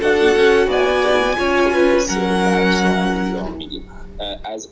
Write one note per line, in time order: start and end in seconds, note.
0.00 0.36 D4
0.00 1.36 F#4
0.00 0.68 A4
0.00 0.69 F#5
0.36 0.66 C#4
0.66 1.35 B3
0.66 1.37 D5
0.66 2.08 G#5
1.36 2.07 C#4
1.36 2.04 F4
1.36 1.72 C#5
1.73 2.07 B4
2.05 3.45 F#3
2.05 3.42 C#4
2.05 3.43 A#4
2.05 3.44 F#5